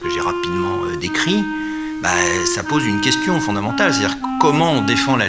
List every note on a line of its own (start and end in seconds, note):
0.01 1.03 F4
1.03 2.07 D#4
2.08 2.60 F4
2.62 3.64 D#4
3.64 4.16 C#4
4.17 4.68 C4
4.68 5.20 C#4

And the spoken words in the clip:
que j'ai rapidement euh, décrit, bah, ça pose une question fondamentale, c'est-à-dire comment on défend la